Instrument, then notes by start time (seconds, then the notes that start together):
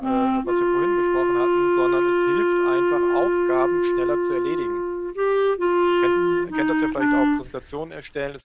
clarinet
0.00 C4
0.44 F4
5.15 G4
5.57 F4
6.48 D#4
6.96 D4